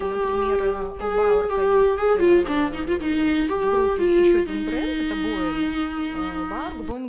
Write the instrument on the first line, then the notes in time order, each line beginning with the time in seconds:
viola
0.00 G4
1.00 G#4
1.49 G4
1.98 G#4
2.19 F4
2.47 D4
2.73 D#4
2.87 F4
3.00 D#4
3.48 G4
3.98 F4
4.46 D#4